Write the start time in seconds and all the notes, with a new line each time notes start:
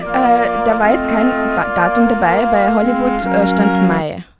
0.00 A#3 F4 D5
0.81 A3 C4 D#5
1.61 A#3 D5
2.03 A#4
2.42 F5
2.80 G#3 C4
3.19 F#3 C#4
3.25 A#4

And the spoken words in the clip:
Äh, da war jetzt kein Datum dabei. Bei Hollywood äh, stand Mai.